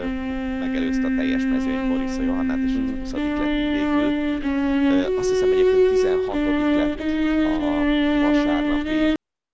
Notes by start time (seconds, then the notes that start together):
0.00 C4
3.15 D4
4.42 C#4
5.04 F#4
6.32 D4
6.99 D#4
7.59 D4
8.85 D#4